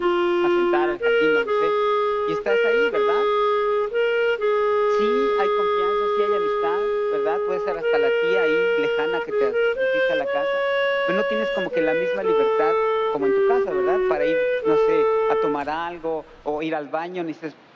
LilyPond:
\new Staff \with { instrumentName = "clarinet" } { \time 4/4 \tempo 4 = 123 f'2 ais'4 gis'4~ | gis'4 ais'4 gis'2 | ais'4 gis'2.~ | gis'1 |
ais'2. gis'8 ais'8 | c''4 cis''2. | b'4 a'2 g'4 | fis'4 b'4 a'2 | }